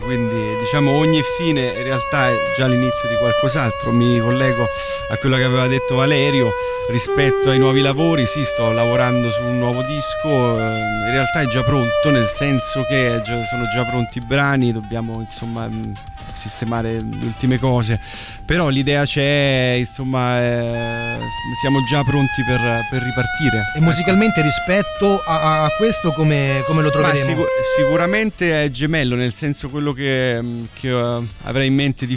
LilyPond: \new Staff \with { instrumentName = "violin" } { \time 4/4 \tempo 4 = 68 b'2 cis''4 d''4 | cis''2 b'2 | g'4 d''2 dis''4 | f''4 d''4 dis''4 f''4 |
g''1~ | g''2.~ g''8 gis''8 | ais''4 gis''4 fis''4 f''4 | dis''2 cis''4 c''4 | }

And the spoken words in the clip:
quindi diciamo ogni fine in realtà è già l'inizio di qualcos'altro. Mi collego a quello che aveva detto Valerio rispetto ai nuovi lavori, sì, sto lavorando su un nuovo disco, eh, in realtà è già pronto, nel senso che già- sono già pronti i brani, dobbiamo insomma mh, sistemare le ultime cose, però l'idea c'è, insomma, eh, siamo già pronti per, per ripartire. E musicalmente rispetto a, a questo come, come lo troveremo? sicu- sicuramente è gemello, nel senso quello che, mh, che, eh, avrei in mente di